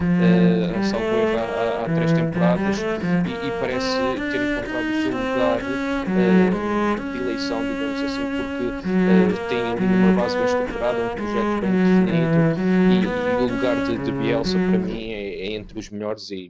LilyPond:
\new Staff \with { instrumentName = "cello" } { \time 4/4 \tempo 4 = 129 f4. g8 a4 ais4 | e4 f8 g8 a8 f8 ais4 | c'4 d'4 dis'4 c'4 | cis'4 fis4 gis4 cis'4~ |
cis'2. fis4 | ais4 fis4 b4 ais4 | gis4 fis4 e4 fis4 | b4 cis'4 cis4 fis4 | }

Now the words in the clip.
uh, salvo erro, há, há, três temporadas e, e, parece ter encontrado o seu lugar uh, de eleição, digamos assim, porque uh, tem ali uma base bem estruturada, um projeto bem definido e, e o lugar de, de, Bielsa para mim é, é, entre os melhores e